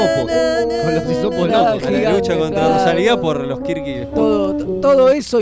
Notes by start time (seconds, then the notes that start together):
0.00 C#4
0.31 B3
0.54 A#3
1.05 B3
1.54 C#4
1.82 B3
2.06 A#3
2.60 B3
3.60 C#4
4.12 D4
4.65 F#3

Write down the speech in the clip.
los hisopos. na, na, Con los hisopos na, locos. a la gigante, lucha contra claro, Rosalía todo. por los Kirk y Spock. todo, to- todo eso